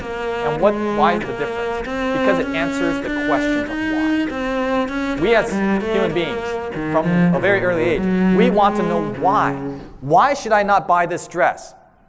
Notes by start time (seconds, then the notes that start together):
0.00 A#3
0.60 G#3
1.23 A#3
1.85 C4
2.42 C#4
3.05 D4
3.67 D#4
4.30 C4
4.88 C#4
5.18 A#3
5.51 G3
5.81 A3
6.10 A#3
6.75 D#3
7.03 F3
7.36 A#2
7.95 F#3
8.53 G#3
9.17 C#3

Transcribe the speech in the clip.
And what, why is the difference? Because it answers the question of why. We, as human beings, from a very early age, we want to know why. Why should I not buy this dress?